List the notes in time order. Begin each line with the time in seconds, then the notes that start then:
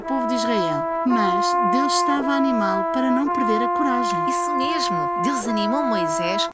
0.00 E4
1.09 F4
2.19 E4
3.25 F4
5.44 E4